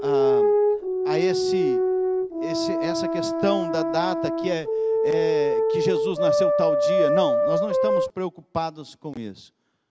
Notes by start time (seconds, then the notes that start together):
0.00 G#4
0.81 F#4
2.30 E4
4.64 A4
6.15 D5
7.69 C5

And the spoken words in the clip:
a, a esse, esse, essa questão da data que é, é que Jesus nasceu tal dia. Não, nós não estamos preocupados com isso.